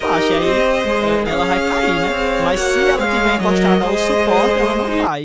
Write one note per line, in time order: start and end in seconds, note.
0.00 0.43 D#4
0.00 0.86 G4
0.00 0.39 A#4
0.00 1.25 D#5
0.40 0.83 C4
0.40 1.26 C5
0.83 1.26 G#3
0.83 2.56 G#4
1.25 2.11 C#4
1.25 3.80 C#5
1.25 2.53 F5
2.11 2.53 C4
2.55 2.98 A#3
2.55 2.97 F#4
2.55 2.98 F#5
2.97 3.39 G#3
2.97 3.40 G#4
2.97 3.39 F5
3.39 3.81 F#3
3.39 3.83 A#4
3.39 5.07 D#5
3.80 5.07 G#3
3.80 4.88 G#4
3.80 5.07 C5
4.88 5.07 D#4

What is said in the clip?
baixo e aí uh, ela vai cair, né? Mas se ela tiver encostada ao suporte, ela não cai.